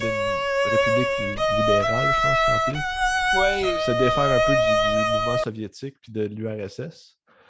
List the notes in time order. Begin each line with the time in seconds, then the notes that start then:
0.00 C#5
1.37 D#5
1.82 E5
2.74 F#5
3.63 D#5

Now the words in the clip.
d'une république libérale, je pense qu'ils ont appelé. Oui. Se défaire un peu du, mouvement soviétique puis de l'URSS.